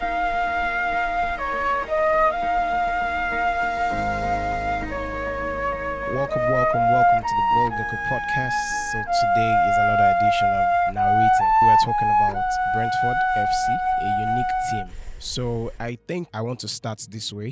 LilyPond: \new Staff \with { instrumentName = "flute" } { \time 4/4 \tempo 4 = 129 f''2. cis''4 | dis''4 f''2.~ | f''2~ f''8 cis''4.~ | cis''4. dis''4 f''4 ais''8~ |
ais''8 gis''2. f''8~ | f''2.~ f''8 fis''8~ | fis''8 a''4 gis''4 fis''4.~ | fis''1 | }